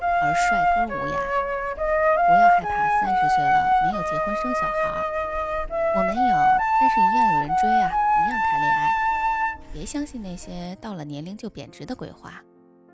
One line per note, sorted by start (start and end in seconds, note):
0.00 0.88 F5
0.88 1.76 C#5
1.77 2.16 D#5
2.16 2.60 F5
2.63 3.05 G#5
3.05 3.92 F#5
3.92 5.67 D#5
5.70 6.13 E5
6.14 6.58 F#5
6.58 7.46 A5
7.46 7.90 F#5
7.90 8.30 G#5
8.30 9.61 A5